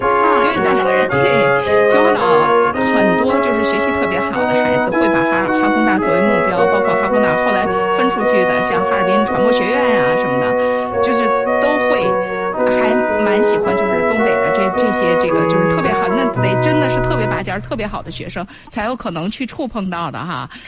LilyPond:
<<
  \new Staff \with { instrumentName = "trumpet" } { \time 4/4 \tempo 4 = 110 cis''4. dis''8 f''4 dis''4 | cis''4 dis''4 e''2 | fis''4 gis''4 fis''4 e''4 | fis''8 e''8 dis''4 cis''4 dis''4 |
cis''4 dis''2. | cis''4 dis''4 cis''4 b'4~ | b'4 e''2 dis''4 | cis''2 b'2 | }
  \new Staff \with { instrumentName = "horn" } { \time 4/4 gis'4 ais'8 c''8 cis''4 c''4 | ais'4 gis'2. | b'2. cis''4~ | cis''4 b'4 ais'4 b'4 |
cis''4 b'2. | cis''4. b'4 ais'8 fis'4 | gis'2 cis''4 b'4~ | b'4 ais'4 fis'2 | }
  \new Staff \with { instrumentName = "trombone" } { \time 4/4 f'4 fis'4 gis'4. fis'8 | f'4 dis'4 cis'2 | dis'4 e'4 fis'4 gis'4 | fis'1~ |
fis'1~ | fis'2. dis'4~ | dis'4 e'4 fis'2 | gis'4 fis'8 e'8 dis'2 | }
  \new Staff \with { instrumentName = "tuba" } { \time 4/4 cis'4 fis4 cis4 gis4 | ais4 c'4 cis'2 | b4 e'4 dis'4 cis'8 b8 | ais4 b4 fis4 b4 |
ais4 b2. | ais4 b4 fis4 b4 | gis4 cis'8 b8 ais4 b4 | e4 fis4 b,2 | }
>>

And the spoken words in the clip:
啊，秦皇岛人， 对，秦皇岛很多就是学习特别好的孩子会把哈哈工大作为目标，包括哈工大后来分出去的，像哈尔滨传播学院呀什么的，就是都会。还蛮喜欢，就是东北的这这些这个就是特别好，那得真的是特别拔尖、特别好的学生才有可能去触碰到的哈。